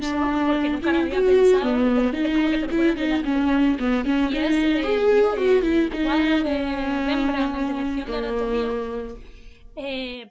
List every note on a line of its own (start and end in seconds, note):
0.00 0.80 D4
0.82 1.09 E4
1.12 1.61 F#4
1.61 2.13 B3
2.13 2.66 D#4
2.71 2.96 E4
2.96 3.23 D#4
3.24 3.78 C#4
3.79 4.04 B3
4.04 4.31 C#4
4.32 4.83 D#4
4.83 5.37 G#4
5.37 5.62 F#4
5.62 5.89 E4
5.92 6.44 D#4
6.44 8.05 C#4
8.07 9.14 A#3